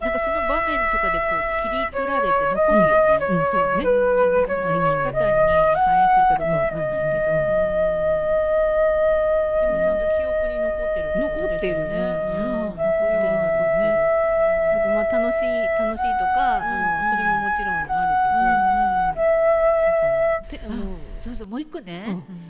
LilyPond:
\new Staff \with { instrumentName = "flute" } { \time 4/4 \tempo 4 = 94 e''2. cis''4 | dis''4 cis''4 b'4 cis''4 | dis''4 fis''4 e''8 dis''4.~ | dis''1~ |
dis''1 | e''1~ | e''4 fis''4 gis''2 | fis''2 e''2 | }